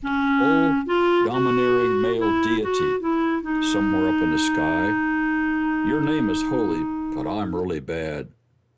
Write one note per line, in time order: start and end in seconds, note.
0.02 0.86 C#4
0.86 1.28 F4
1.30 2.16 F#4
2.17 2.60 E4
2.61 2.99 F#4
2.99 3.42 E4
3.42 7.60 D#4